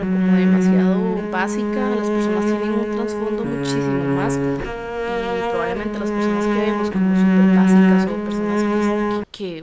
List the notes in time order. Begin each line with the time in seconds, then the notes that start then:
0.01 F#3
1.16 G#3
3.44 C#3
4.65 A#3
5.75 G#3
6.93 F#3
8.07 G#3